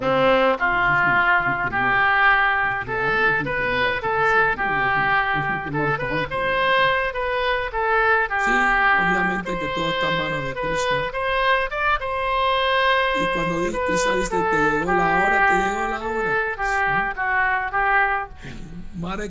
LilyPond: \new Staff \with { instrumentName = "oboe" } { \time 4/4 \tempo 4 = 105 c'4 f'2 g'4~ | g'4 a'4 b'4 a'4 | g'2 a'8 b'8 c''4~ | c''8 b'4 a'4 g'4.~ |
g'8 c''2 b'4 c''8~ | c''8 d''8 c''2. | b'4 a'4 g'2 | a'4 g'4 fis'4 g'4 | }